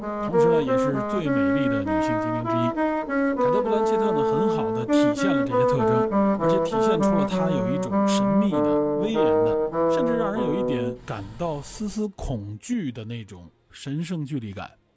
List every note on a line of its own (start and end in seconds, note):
0.00 0.30 G#3
0.31 0.61 A#3
0.66 0.92 C4
0.92 1.22 G#3
1.23 1.84 C#4
1.84 2.44 D#4
2.44 2.74 E4
2.75 3.05 D#4
3.07 3.35 C#4
3.35 3.63 B3
3.63 4.84 A3
4.87 5.15 D4
5.15 5.45 C#4
5.50 5.77 B3
5.77 6.07 A3
6.10 6.37 G3
6.37 6.68 E3
6.71 6.98 A3
6.98 7.28 G3
7.30 7.89 F#3
7.89 8.49 G3
8.49 9.10 D3
9.13 9.71 D#3
9.71 10.31 E3
10.33 10.94 B2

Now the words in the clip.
同时呢，也是最美丽的女性精灵之一。凯特·布兰切特呢，很好的体现了这些特征，而且体现出了她有一种神秘的、威严的，甚至让人有一点感到丝丝恐惧的那种神圣距离感。